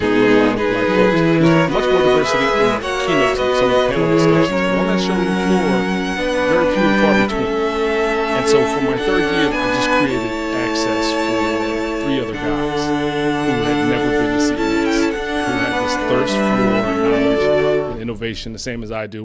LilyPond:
<<
  \new Staff \with { instrumentName = "violin" } { \time 4/4 \tempo 4 = 107 gis'4 b'4. cis''8 dis''4 | e''4 fis''8 e''8 dis''4 cis''4~ | cis''4 fis''2. | g''4 e''2. |
fis''4 gis''4 a''2~ | a''2 fis''2~ | fis''2 a''8 g''16 a''16 fis''4~ | fis''4 e''4. d''4. | }
  \new Staff \with { instrumentName = "violin" } { \time 4/4 dis'4 gis'4. ais'8 b'4~ | b'4 cis''4 b'4 gis'4 | ais'2. b'4~ | b'4 a'2.~ |
a'4 b'4 cis''2~ | cis''2 a'2~ | a'1 | b'2 a'2 | }
  \new Staff \with { instrumentName = "viola" } { \time 4/4 b4 dis'4 e'4 fis'4 | gis'4 fis'2 e'4 | cis'2. d'4~ | d'4 cis'2. |
d'2 e'2~ | e'2 d'2~ | d'2 e'4 d'4~ | d'2 cis'4 fis'4 | }
  \new Staff \with { instrumentName = "cello" } { \time 4/4 gis4. fis8 e4 b4 | ais8 gis8 ais4 b4 e4 | fis2. b4 | g4 a2. |
d'8 cis'8 b4 a2~ | a2 d2~ | d4 d'4 cis'4 d'8 cis'8 | b8 a8 g4 a4 d4 | }
>>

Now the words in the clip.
There weren't a lot of black folks. There's much more diversity in the keynotes and some of the panel discussions, but on that showroom floor, very few and far between. And so for my third year, I just created access for three other guys who had never been to CES, who had this thirst for knowledge and innovation, the same as I do.